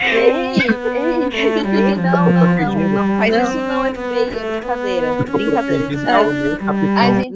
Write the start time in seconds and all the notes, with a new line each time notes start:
0.00 C4
0.67 B3
1.32 A3
1.64 G3
1.96 F3
2.62 G3
3.30 C4
3.95 B3
4.33 A3
4.62 B3
5.27 C#4
5.93 D4
6.59 G3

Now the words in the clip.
Ei, ei. Ei, não, não, não. Não faz Não. isso, não, FBI. É brincadeira. É brincadeira. É. capitão. A gente,